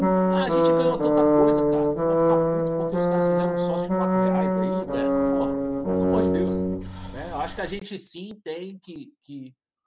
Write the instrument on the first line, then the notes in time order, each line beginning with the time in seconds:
bassoon
0.00 F#3
0.47 E3
0.98 D3
1.94 E3
2.91 F3
3.88 F#3
4.87 C#3
5.83 F#2